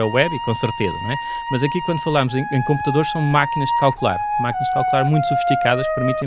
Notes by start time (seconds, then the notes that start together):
0.00 A#5
2.26 G#5
3.37 A#5
3.97 G#5
4.52 F#5
5.10 F5
5.67 D#5